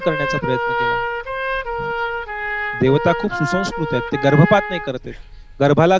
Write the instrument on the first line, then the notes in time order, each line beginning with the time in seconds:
oboe
0.00 C5
0.41 A#4
1.25 C5
1.64 A#4
2.26 G#4
2.84 A#4
3.29 F4
3.70 A#4
4.12 G#4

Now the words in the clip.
करण्याचा प्रयत्न केला. देवता खूप सुसंस्कृत आहेत. ते गर्भपात नाही करत आहेत. गर्भाला